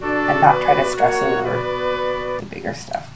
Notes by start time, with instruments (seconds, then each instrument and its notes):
0.00 bassoon D4, clarinet F#4, oboe A4, flute D5
0.47 bassoon B3, oboe B4
0.96 bassoon A#3, oboe C#5, flute F#5
1.43 bassoon B3, oboe B4, flute D5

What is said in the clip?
and not try to stress over the bigger stuff.